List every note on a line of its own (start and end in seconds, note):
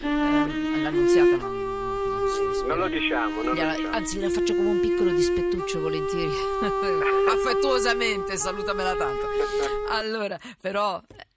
0.02 0.48 D4
0.48 0.92 D#4
0.92 1.38 F4
1.40 2.78 G4
2.78 4.18 D#4
4.20 5.58 F4
5.58 8.37 G4
8.40 10.01 G#4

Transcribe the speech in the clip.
Ehm, l'annunziata non, non- non si dispera. Non lo diciamo, non lo Gliela- diciamo. Anzi, la faccio come un piccolo dispettuccio volentieri, affettuosamente, salutamela tanto. Allora, però,